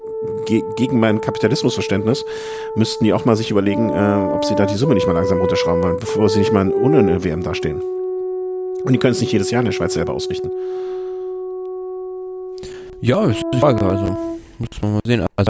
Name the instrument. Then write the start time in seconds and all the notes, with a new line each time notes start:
horn
0.00 A4
3.59 D4
4.82 B4
6.03 A4
6.63 G4
7.18 F#4
13.21 E4